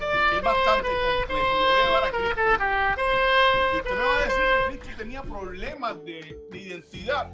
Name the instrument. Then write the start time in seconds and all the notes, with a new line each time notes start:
oboe
0.00 D5
0.42 C5
0.83 B4
1.29 C5
2.12 A#4
2.36 A4
2.59 G4
2.96 C5
3.85 B4
4.28 C5